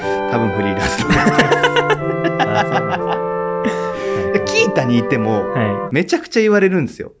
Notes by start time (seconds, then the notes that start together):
0.00 G3 D4 B4 G5
0.51 E4
0.99 D3 F4 A4 F5
1.47 B4
1.97 E3 G4 C5 E5
2.94 F3 A4 D5
3.95 G3 G4
4.43 D4
4.92 G4 B4
5.45 F4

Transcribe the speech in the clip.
多分フリーランスの方がああ、そうなんですか。はいでキータにいても、はい。めちゃくちゃ言われるんですよ。